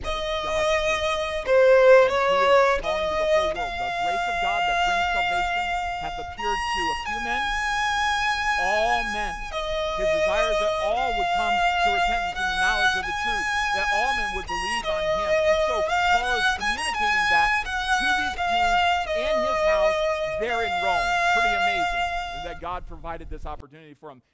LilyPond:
\new Staff \with { instrumentName = "violin" } { \time 4/4 \tempo 4 = 85 dis''2 c''4 cis''4 | dis''4 f''2.~ | f''4 ais''4 gis''2~ | gis''4. dis''2 f''8~ |
f''4. fis''4 gis''4.~ | gis''8 ais''8 dis''4. f''8 fis''8 gis''16 ais''16 | gis''4 fis''4 f''4 dis''4~ | dis''4 f''2. | }